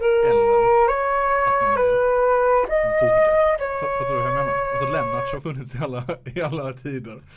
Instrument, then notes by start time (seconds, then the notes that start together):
flute
0.00 A#4
0.88 C#5
1.76 B4
2.68 D#5
3.59 C#5